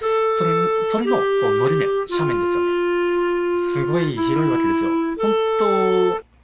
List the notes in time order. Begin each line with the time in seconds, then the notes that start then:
0.00 A4
1.03 G4
2.09 F4
4.14 E4
5.16 A4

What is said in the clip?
それ、それの、こう、のり面、斜面ですよね。すごい広いわけですよ。本当